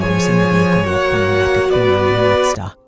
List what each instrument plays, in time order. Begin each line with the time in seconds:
0.00 cello F3, viola G#4, violin C#5 G#5
0.84 cello A#3, viola F#4, violin F#5
1.69 cello B3, violin B4 D5